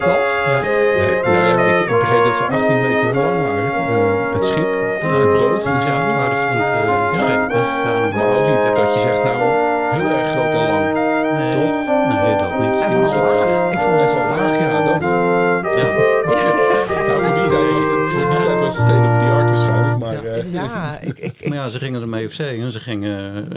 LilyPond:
<<
  \new Staff \with { instrumentName = "trumpet" } { \time 4/4 \tempo 4 = 96 f''4 dis''4 f''8 dis''8 cis''4 | dis''4 f''2 dis''4~ | dis''4 f''2. | g''4 gis''4 f''2 |
g''4. f''8 g''2~ | g''4 f''2 g''4 | f''4 dis''4 d''4 dis''8 f''8 | c''2 ais'2 | }
  \new Staff \with { instrumentName = "horn" } { \time 4/4 cis''4 c''2 ais'4 | gis'2 ais'2 | gis'1 | ais'4 c''2 ais'4~ |
ais'2. d''4 | g'4 c''4 ais'2 | a'4 ais'8 c''8 d''8 c''8 ais'4~ | ais'4 a'4 f'2 | }
  \new Staff \with { instrumentName = "trombone" } { \time 4/4 gis'2 a'4 f'4 | dis'4 cis'2. | c'4 cis'4. dis'8 f'8 dis'8 | cis'4 dis'2 d'4 |
dis'2. d'4 | dis'2 d'4 dis'8 d'8 | c'4 g'4 f'4 g'4~ | g'4 f'8 dis'8 d'2 | }
  \new Staff \with { instrumentName = "tuba" } { \time 4/4 cis'4 gis8 fis8 f4 ais4 | c'4 cis'4 ais4 fis4 | gis4 cis2 cis'8 c'8 | ais4 gis2 ais4 |
dis4 dis'4. d'8 c'8 b8 | c'8 g8 gis8 f8 ais4 dis4 | f4 g8 a8 ais8 a8 g8 f8 | dis4 f4 ais,2 | }
>>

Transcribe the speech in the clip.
toch? ja. Eh, Nou ja, ik, ik begreep dat ze 18 meter lang waren. Eh, het schip, ja of de klopt. boot, hoe ja, zeggen het we? waren flinke Ja. schepen. Ja, noem het Maar ook niet dat je zegt nou heel erg groot en lang. nee, toch? Nee, dat niet. En vooral wel. laag. Ik vond ze zo laag, ja, dat. Ja, Ja, voor, die tijd was het, voor die tijd was het state of the art waarschijnlijk. Maar Ja. eh, Ja, ik, ik, ik, maar ja, ze gingen ermee op zee en ze gingen